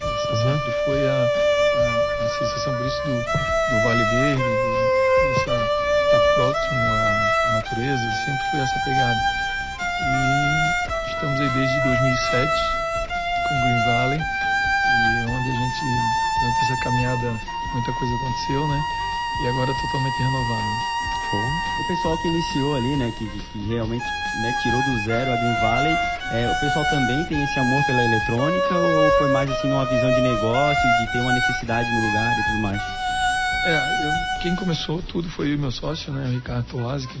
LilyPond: \new Staff \with { instrumentName = "violin" } { \time 4/4 \tempo 4 = 55 d''2. e''4 | c''4 d''4 e''4 g''4~ | g''4 f''4 e''2 | f''4 g''4 a''2 |
ais''1~ | ais''2 gis''4 f''4 | fis''4 gis''4 cis''4 dis''4 | f''8 fis''8 gis''4 fis''2 | }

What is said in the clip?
Essa uhum. sempre foi a, a, a, sensação, por isso, do, do Vale Verde, de, dessa estar tá próximo à, à natureza, sempre foi essa pegada. E estamos aí desde 2007 com Green Valley e é onde a gente, durante essa caminhada, muita coisa aconteceu, né? E agora totalmente renovado. O pessoal que iniciou ali, né, que, que realmente né, tirou do zero a Green Valley, é, o pessoal também tem esse amor pela eletrônica ou foi mais assim numa visão de negócio, de ter uma necessidade no lugar e tudo mais? É, eu, quem começou tudo foi o meu sócio, né, o Ricardo Tolazzi, que é